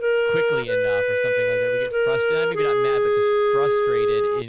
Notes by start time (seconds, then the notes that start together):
0.00 A#4
0.66 B4
1.91 A#4
2.54 G#4